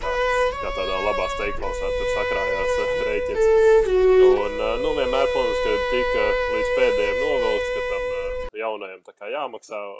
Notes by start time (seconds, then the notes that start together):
0.02 B4
0.51 C#5
1.62 B4
3.35 A4
3.86 F#4
4.37 B4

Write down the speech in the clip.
kā, kā tādā labā steakhousā tur sakrājās eh, rēķins. Un, eh, nu, vienmēr, protams, kad tika līdz pēdējiem novilkts, ka tam eh, jaunajam jāmaksā,